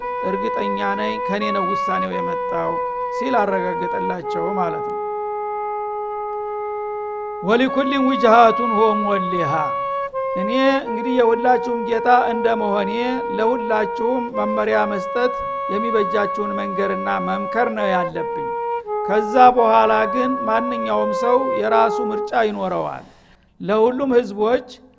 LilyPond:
\new Staff \with { instrumentName = "saxophone" } { \time 4/4 \tempo 4 = 86 b'2 cis''4 b'4~ | b'4 ais'4 gis'2~ | gis'2. cis''4~ | cis''2~ cis''8 c''4 ais'8~ |
ais'1~ | ais'8 c''8 cis''2.~ | cis''4. c''8 ais'4 gis'4 | cis''2 c''4 gis'4 | }